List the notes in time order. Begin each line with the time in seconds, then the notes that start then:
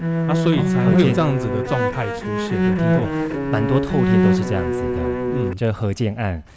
0.00 E3
0.55 F#3
1.11 B2
1.65 B3
1.93 A#3
2.22 G#3
2.49 F#3
2.76 E3
3.02 D#3
3.33 C#3
3.89 F#3
4.41 B2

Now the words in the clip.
啊，所以才会有这样子的状态出现。有听过蛮多透天都是这样子的，嗯，这合建案，